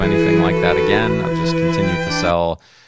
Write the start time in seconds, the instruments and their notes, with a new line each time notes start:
0.00 cello E3, viola E4, violin G#4 B4
0.50 viola F#4, violin A4
0.79 cello D#3
1.03 cello E3, violin B4
1.29 viola E4
1.80 violin G5
2.07 viola D4